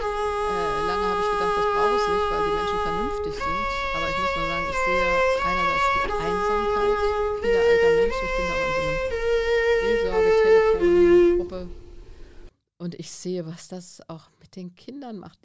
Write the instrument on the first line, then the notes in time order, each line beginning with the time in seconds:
viola
0.00 G#4
3.40 C#5
4.73 C5
5.38 C#5
6.09 G#4
7.42 A#4
8.10 C5
9.10 A#4
10.12 A4
10.79 F4